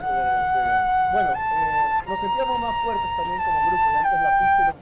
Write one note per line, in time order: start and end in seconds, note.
0.00 1.34 F#5
1.34 2.01 A5
2.06 3.38 A#5
3.38 4.03 A5
4.03 4.71 G5